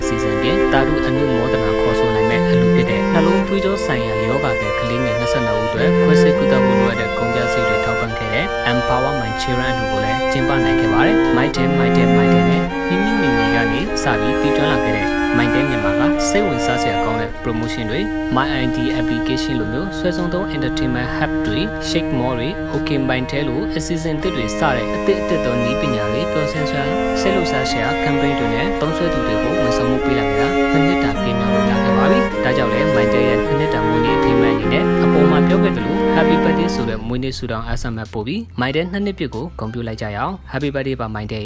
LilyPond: <<
  \new Staff \with { instrumentName = "violin" } { \time 4/4 \tempo 4 = 52 c''1 | d''4 c''4 f''4 g''4~ | g''2 f''4 g''4 | gis''2 f''4 g''4~ |
g''1~ | g''4 dis''2 f''4~ | f''4 dis''4 f''4 dis''8 cis''8 | c''4 ais'4 gis'4 ais'4 | }
  \new Staff \with { instrumentName = "violin" } { \time 4/4 g'4 a'4. ais'8 c''4~ | c''8 ais'8 a'8 ais'8 c''4 d''4 | c''4. ais'8 gis'4 ais'4 | gis'4 f'4 ais'2~ |
ais'1~ | ais'4 c''2. | ais'4. gis'4. ais'4~ | ais'8 gis'4 g'8 f'4 dis'4 | }
  \new Staff \with { instrumentName = "viola" } { \time 4/4 e'2 f'2~ | f'1~ | f'4 e'4 c'4 cis'4 | dis'4 d'2 dis'4~ |
dis'1~ | dis'2. c'4 | cis'4 dis'4 cis'4 ais4 | dis'4. cis'8 c'4 ais4 | }
  \new Staff \with { instrumentName = "cello" } { \time 4/4 c'4 a4 f8 g8 a4 | ais4 f8 g8 a4 ais4 | c'4 c4 f4 ais4 | c'4 d'4 ais4 dis'4~ |
dis'4 dis2.~ | dis4 gis2 a4 | ais4 c'4 cis'4 g4 | gis4 dis4 f4 g4 | }
>>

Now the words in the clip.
အစီအစဉ်ပြင်တာတုအနုမောဒနာခေါ်ဆိုနိုင်မဲ့အလူဖြစ်တဲ့နှလုံးသွေးကြောဆိုင်ရာယောဂတဲ့ကလေးငယ်22ဦးအတွက်ခွဲစိတ်ကုသဖို့လိုအပ်တဲ့ကုန်ကျစရိတ်တွေထောက်ပံ့ခဲ့တဲ့ Empower My Children အလှူကိုလည်းကျင်းပနိုင်ခဲ့ပါတယ်။ Mighty Mighty Mighty နဲ့ မိမိမိမိကနေစပြီးတည်ကျွမ်းလာခဲ့တဲ့ Mindel မြန်မာကစိတ်ဝင်စားစရာကောင်းတဲ့ promotion တွေ My ID application လိုမျိုးဆွဲဆောင်သုံး entertainment hub တွေ Shake Mall တွေ OK Mindel လိုအစီအစဉ်သစ်တွေစတဲ့အသစ်အသစ်သောနီးပညာတွေပျော်စင်စွာ စိတ်လှုပ်ရှားစရာ campaign တွေနဲ့သုံးဆွဲသူတွေကိုဝန်ဆောင်မှုပေးလာခဲ့တာနှစ်နှစ်တာပြည့်မြောက်လို့လာခဲ့ပါပြီ။ဒါကြောင့်လဲ Mindel ရဲ့နှစ်နှစ်တာမွေးနေ့အထိမ်းအမှတ်အနေနဲ့အပေါ်မှာပြောခဲ့သလို Happy Birthday ဆိုတဲ့မွေးနေ့ဆုတောင်း SMS ပို့ပြီး Mindel နှစ်နှစ်ပြည့်ကိုဂုဏ်ပြုလိုက်ကြရအောင် Happy Birthday ပါ Mindel